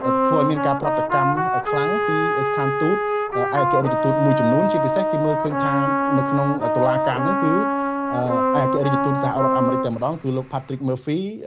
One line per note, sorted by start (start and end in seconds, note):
0.00 0.54 C4
0.54 0.81 C#4
0.83 1.09 D#4
1.09 1.36 F4
1.36 1.63 F#4
1.65 3.30 G#4
3.32 3.55 G4
3.55 3.83 F4
3.84 5.49 D#4
5.50 6.59 C#4
6.59 7.14 D#4
7.16 8.26 C#4
8.27 8.80 C4
8.80 9.34 C#4
9.34 9.89 C4